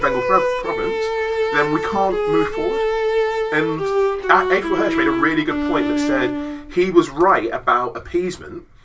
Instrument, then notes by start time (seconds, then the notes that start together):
violin
0.00 B4
0.63 A4
2.10 G#4
2.52 A4
3.77 G4
4.22 F#4
4.62 E4
5.46 D4